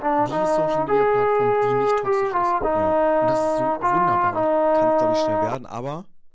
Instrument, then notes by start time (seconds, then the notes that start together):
trombone
0.00 D4
0.30 D#4
0.87 G#4
2.04 G4
2.32 F4
2.63 D#4
3.82 F4
4.34 D#4